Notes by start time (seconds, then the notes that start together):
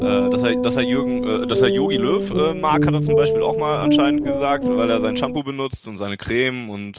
0.00 B3
1.52 G3
2.33 F#3
2.70 D3
3.06 A3
3.82 D4
4.24 C#4
4.62 B3